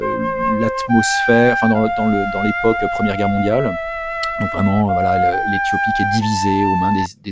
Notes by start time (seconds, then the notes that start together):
0.00 C5
0.88 G5
1.74 F5
3.51 E5
4.87 F5
5.31 G5
6.20 A5